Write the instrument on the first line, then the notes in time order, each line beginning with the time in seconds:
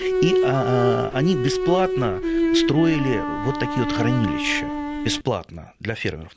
viola
0.00 F#4
0.54 G4
1.12 F#4
2.22 E4
2.74 D4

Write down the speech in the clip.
и а, а, они бесплатно строили вот такие вот хранилища бесплатно для фермеров.